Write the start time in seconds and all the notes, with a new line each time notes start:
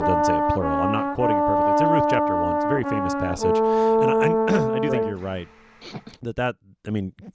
0.00 D4
0.59 C#4
1.18 D4
2.81 C#4
3.37 A3